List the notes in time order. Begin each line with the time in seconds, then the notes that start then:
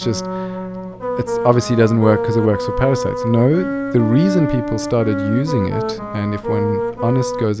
0.00 F#3
0.99 B3
1.25 A#3
1.51 G#3
1.99 A#3
2.50 B3
3.50 C#4
3.96 D4
4.97 C#4
5.45 B3
5.69 A3
5.97 G#3
6.42 A#3
6.96 B3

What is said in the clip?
just, it obviously doesn't work because it works for parasites. No, the reason people started using it, and if one honest goes